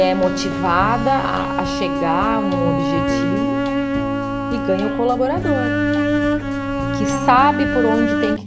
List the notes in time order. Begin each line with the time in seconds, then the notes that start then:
0.00 C#4
5.41 D4
6.41 C#4
7.39 D4